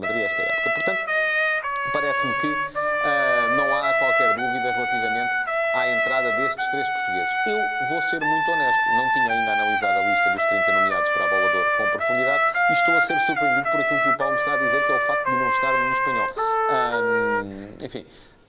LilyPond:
\new Staff \with { instrumentName = "trumpet" } { \time 4/4 \tempo 4 = 110 e''2 dis''4 cis''4~ | cis''4 d''2 e''4 | fis''2 e''2 | fis''2. a''4~ |
a''4 g''4 f''4 e''4 | d''2 e''4 f''4 | g''8 f''8 e''4 d''2 | c''2 a'4 ais'4 | }